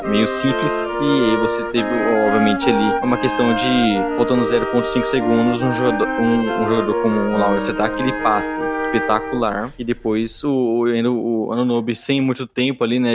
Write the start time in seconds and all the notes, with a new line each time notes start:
0.00 C4 G4 C5 D#5
0.46 A3 F4
0.84 A#3 A#4 D5
1.73 C4 D#4 G#4 D#5
2.14 C#4 F5
2.60 A#3 A#4 G5
3.00 G#3 D#4 C5 G#5
3.46 F5
3.88 A#3 D4 A#4
4.09 D#5
4.30 D#3 G4
5.14 D4 F4 F5
5.57 D#4 G5
5.82 D4
5.99 C4 C5
6.24 A#3
6.43 A3 F4 F5
6.68 D#5
6.86 A#3 A#4 C#5
7.08 G#3
7.28 G3 D#4 D#5
7.53 C#5
7.72 G#3 C5
7.97 G#4
8.17 D#3 A#4
8.59 G4